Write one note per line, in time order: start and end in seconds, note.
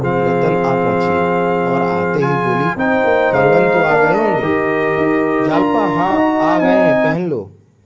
0.00 2.75 F3
0.00 2.21 C4
0.00 2.75 G#4
0.00 2.20 F5
2.20 2.76 F4
2.20 2.75 G#5
2.75 3.03 C4
2.75 3.87 D#4
2.75 3.85 C5
2.75 3.32 G5
3.04 3.31 A#3
3.32 3.87 G#3
3.32 4.14 F5
3.85 4.40 A#3
3.85 4.42 D4
3.85 6.05 A#4
4.14 5.51 D#5
4.40 4.95 D#3
4.40 5.52 G4
4.96 5.50 D#4
5.50 6.05 D4
5.50 6.05 F4
5.50 6.59 A#5
6.05 6.60 D#4
6.05 6.60 F#4
6.05 7.15 D#5
6.59 7.15 C4
6.59 7.15 D#4
6.59 7.14 G#5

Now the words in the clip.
रतन आ पहुँची और आते ही बोली कंगन तो आ गए होंगे। जालपा हाँ आ गए हैं, पहन लो।